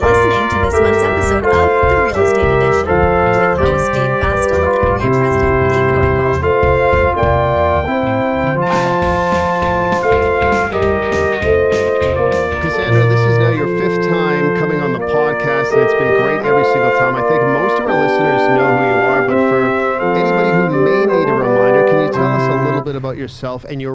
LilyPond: <<
  \new Staff \with { instrumentName = "trumpet" } { \time 4/4 \tempo 4 = 84 d''4 e''4 f''4 e''4 | f''4 d''2 c''4~ | c''4 f''4 g''2 | a''2 f''4 dis''4~ |
dis''4 d''2 c''4~ | c''4 d''4 dis''4 f''4 | d''4 g''4 f''4 e''4 | f''4 d''8 c''8 d''4 c''4 | }
  \new Staff \with { instrumentName = "horn" } { \time 4/4 ais'2 c''4 ais'4 | c''2 b'4 g'4~ | g'4 c''4 d''4 c''4~ | c''2. ais'4 |
c''4. ais'16 a'16 ais'4 a'4~ | a'4 ais'2 c''4 | ais'4 g'2. | a'4 g'2. | }
  \new Staff \with { instrumentName = "trombone" } { \time 4/4 f'4 g'4 f'4 g'4 | a'4 g'4. f'8 e'4~ | e'4 f'2 e'4 | f'2. g'4 |
f'1~ | f'2 g'4 f'4~ | f'4 d'2 c'4~ | c'4. b16 a16 b4 e'4 | }
  \new Staff \with { instrumentName = "tuba" } { \time 4/4 ais4 a8 g8 a4 g4 | f4 g2 c4~ | c4 a4 ais4 c'4 | f2 a4 g4 |
a4 ais4 ais,4 f4~ | f4 ais4 a8 g8 a4 | ais4 b2 c'4 | f4 g2 c4 | }
>>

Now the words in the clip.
listening to this month's episode of The Real Estate Edition with host Dave Bastel and OREA President David Oikle. Cassandra, this is now your fifth time coming on the podcast, and it's been great every single time. I think most of our listeners know who you are, but for anybody who may need a reminder, can you tell us a little bit about yourself and your